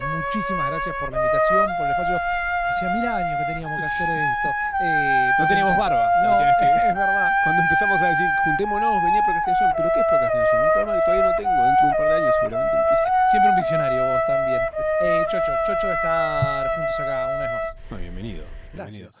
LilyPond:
\new Staff \with { instrumentName = "flute" } { \time 4/4 \tempo 4 = 108 cis''2 dis''4 f''4~ | f''2~ f''8 gis''4.~ | gis''8 g''2 f''4.~ | f''8 g''2. gis''8~ |
gis''4 fis''8 e''4 dis''4 e''8~ | e''8 fis''4 dis''4 e''4 fis''8~ | fis''8 e''2 dis''4 e''8~ | e''1 | }